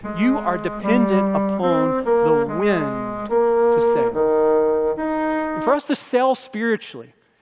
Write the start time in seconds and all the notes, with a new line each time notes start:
0.03 G#3
0.82 G3
1.61 C4
2.05 A#3
2.47 G#3
3.29 A#3
4.13 D#3
4.96 D#4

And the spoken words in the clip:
You are dependent upon the wind to sail. And for us to sail spiritually,